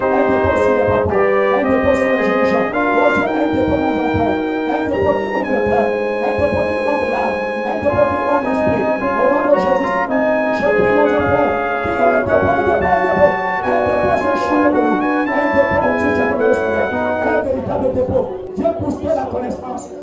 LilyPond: <<
  \new Staff \with { instrumentName = "trumpet" } { \time 4/4 \tempo 4 = 110 c''2 d''4 dis''4~ | dis''4 f''4 g''2~ | g''4 ais''4 gis''2~ | gis''1~ |
gis''4. ais''4 gis''4.~ | gis''16 fis''16 f''2 fis''4 a''8~ | a''4 gis''2 fis''8 gis''8 | a''4 gis''4 fis''2 | }
  \new Staff \with { instrumentName = "horn" } { \time 4/4 g'4 c''4 b'4 c''4~ | c''4 ais'2.~ | ais'2 c''2~ | c''2~ c''8 cis''4 dis''8~ |
dis''8 cis''2 dis''4 c''8~ | c''8 cis''2.~ cis''8~ | cis''4 d''4 cis''8 b'8 a'8 b'8 | cis''4 gis'4 cis''4 b'8 a'8 | }
  \new Staff \with { instrumentName = "trombone" } { \time 4/4 dis'2 g'2 | gis'4 f'4 dis'2~ | dis'1~ | dis'2~ dis'8 f'4 dis'8~ |
dis'8 f'4 fis'8 f'8 dis'4 gis'8~ | gis'2~ gis'8 cis'4 fis'8~ | fis'2 f'4 fis'4 | e'2. dis'4 | }
  \new Staff \with { instrumentName = "tuba" } { \time 4/4 c'4 gis4 g4 c'4~ | c'4 d'4 dis'2~ | dis'4 g4 gis2~ | gis2~ gis8 cis'4 c'8~ |
c'8 cis'4 fis4 c'4 gis8~ | gis8 cis'4. b8 ais8 gis8 fis8~ | fis4 b4 cis'8 d'4. | cis'4 b4 a4 b4 | }
>>